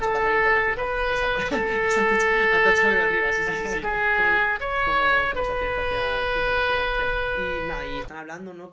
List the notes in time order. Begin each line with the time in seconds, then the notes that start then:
0.00 A4
0.77 B4
1.51 A4
3.82 G#4
4.60 C#5
5.34 B4